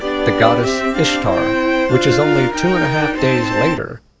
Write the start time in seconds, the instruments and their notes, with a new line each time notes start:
0.00 cello B3, viola D4, violin G4 D5
0.61 viola C4, cello C4, violin E5
0.94 viola D4, violin F5
1.25 viola E4, violin C5
1.31 violin G5
1.88 cello D4, viola F4, violin F5
2.20 violin A#4
2.53 cello D#4, viola D#4, violin G5
2.99 cello D4
3.14 cello C4, violin C5 A5